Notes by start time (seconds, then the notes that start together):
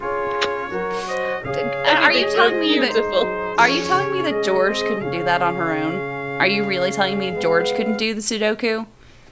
0.00 C#4 F4 G#4 C#5
0.70 F#3 F#4 A#4
1.07 C5 D#5
1.43 C#3 G#4 C#5 F5
2.13 G#3 D#5
2.49 C5
2.68 A#4
2.85 D#4 G#4 C5
3.21 F#3
3.56 F3 C#4 C#5
3.92 C#3
4.29 G#3 D#5
4.64 C4
5.00 C#3 C#4 F5
7.32 G#3 B3